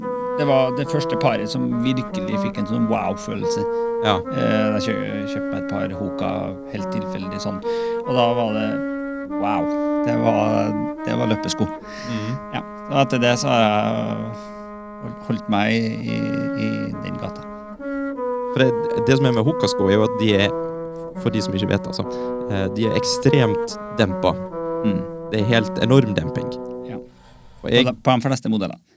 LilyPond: \new Staff \with { instrumentName = "bassoon" } { \time 4/4 \tempo 4 = 71 b4 e4 gis8 fis16 g16 gis4 | ais4 c'4 cis'4 cis4 | fis8 gis8 ais8 b8 cis'4 d'4~ | d'4 dis'4 gis2~ |
gis2. cis'4 | gis4 cis'8 b8 ais4 b4 | e4 fis4 b,4 b8 ais8 | gis8 fis8 e4 fis4 b,4 | }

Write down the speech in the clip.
det var det første paret som virkelig fikk en sånn wow-følelse. Ja. Eh, Da kjø- kjøpte meg et par Hoka helt tilfeldig sånn. Og da var det wow. Det var, det var løpesko. Mm. Ja. Så etter det så har jeg holdt meg i, i den gata. For det, det som er med Hoka-sko, er jo at de er, for de som ikke vet, altså, eh, de er ekstremt dempa. Mm. Det er helt enorm demping. Ja. For På, de, på de fleste modeller.